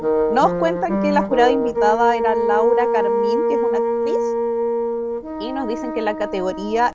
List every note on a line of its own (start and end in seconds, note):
0.00 0.40 D#3
0.40 0.84 F3
0.88 1.28 G3
1.28 1.72 D#3
1.74 5.21 A#3
5.21 6.93 D#4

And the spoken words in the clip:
Nos cuentan que la jurada invitada era Laura Carmín, que es una actriz, y nos dicen que la categoría